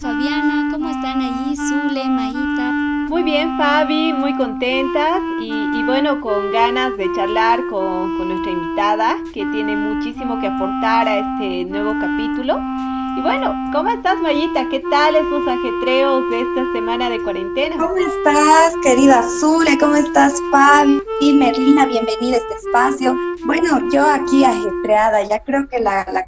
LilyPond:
\new Staff \with { instrumentName = "clarinet" } { \time 4/4 \tempo 4 = 77 d'4 c'4 d'8 c'8 d'4 | c'2 f'8 e'8 d'4 | g'4 f'4 e'2 | d'4 c'2 d'4 |
c'2 e'4 f'4~ | f'2. g'4 | f'4 e'4 f'8 g'8 a'4~ | a'4 g'8 f'8 e'8 f'16 g'16 f'4 | }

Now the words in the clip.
Fabiana, ¿cómo están allí? Zule, Maíta. Muy bien, Fabi, muy contentas y, bueno, con ganas de charlar con nuestra invitada que tiene muchísimo que aportar a este nuevo capítulo. Y bueno, ¿cómo estás, Mayita? ¿Qué tal esos ajetreos de esta semana de cuarentena? ¿Cómo estás, querida Zule? ¿Cómo estás, Fabi? Merlina, bienvenida a este espacio. Bueno, yo aquí ajetreada, ya creo que la,